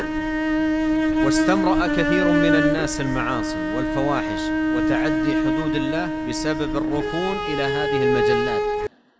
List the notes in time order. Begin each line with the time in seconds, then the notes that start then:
0.00 D#4
1.84 D4
2.80 D#4
7.00 G#4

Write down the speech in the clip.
واستمرأ كثير من الناس المعاصي والفواحش وتعدي حدود الله بسبب الركون إلى هذه المجلات